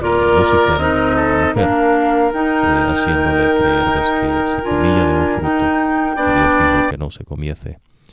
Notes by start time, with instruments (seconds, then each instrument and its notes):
0.00 bassoon A#3, clarinet F4, oboe A#4, flute D5
0.77 bassoon C4, clarinet D#4, flute D#5
1.15 oboe A4
1.53 bassoon A#3, clarinet D4, oboe A#4, flute F5
2.32 clarinet D#4, bassoon D#4, flute G5
3.13 bassoon D#3
3.84 bassoon D#4
4.62 bassoon D4, clarinet F4, flute G#5
5.39 clarinet D#4, bassoon D#4, flute G5
6.16 bassoon B3, clarinet D4, oboe D5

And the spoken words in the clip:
Lucifer engañó a la mujer, haciéndole creer, ves, que si comía de un fruto que Dios dijo que no se comiese,